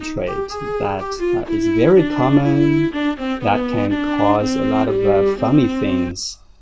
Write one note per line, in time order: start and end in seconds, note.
0.00 0.21 D#4
0.26 0.49 G4
0.49 0.98 G#4
0.99 1.19 G4
1.19 1.43 F4
1.48 1.95 E4
1.95 2.43 D4
2.43 2.92 E4
2.92 3.16 D4
3.17 3.41 C4
3.41 3.89 B3
3.90 4.38 D4
4.39 4.87 C4
4.87 5.36 G3
5.38 6.11 C4